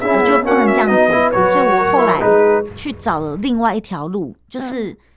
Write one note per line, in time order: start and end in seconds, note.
0.00 0.45 C#4
0.00 0.43 E4
0.00 0.44 G#4
0.00 0.44 E5
0.43 0.89 A#3
0.43 0.87 C#4
0.43 1.11 F#4
0.43 0.67 F#5
0.67 0.86 E5
0.86 1.33 B3
0.86 1.09 D#4
0.86 1.30 D#5
1.11 1.33 E4
1.11 1.77 B4
1.31 2.21 F#3
1.31 1.96 F#4
1.31 2.19 C#5
1.77 2.21 A#4
1.96 2.18 E4
2.20 2.65 G#3
2.20 2.64 D#4
2.20 2.66 G#4
2.20 2.64 B4